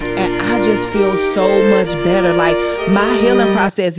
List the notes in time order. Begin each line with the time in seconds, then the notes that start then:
0.00 A#2 D4 F4 A#4
0.91 A#3 D#4 G4
1.38 A4 C5
1.83 F4 A#4 D5
2.76 A3 G4 D#5
3.23 G3